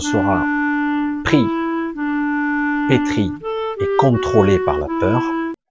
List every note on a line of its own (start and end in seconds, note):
0.00 1.25 D4
1.25 1.93 E4
1.93 3.38 D4
3.40 3.76 A4
3.76 4.10 G4
4.10 4.83 F#4
4.84 5.54 E4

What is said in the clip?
sera pris, pétri et contrôlé par la peur,